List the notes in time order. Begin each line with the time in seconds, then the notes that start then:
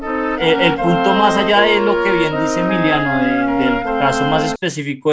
0.00 C4 D#4 A4 D#5
0.37 A#3 C#4 A#4 F#5
0.76 A3 C4 C5 F5
1.14 D#5
1.53 A#3 F4 A#4 C#5
2.29 C4 D#4 D#5
2.68 G#4
3.03 C#4 F5
3.47 A#4
3.82 A3 C4 C5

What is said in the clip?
el, punto más allá de lo que bien dice Emiliano, de, del caso más específico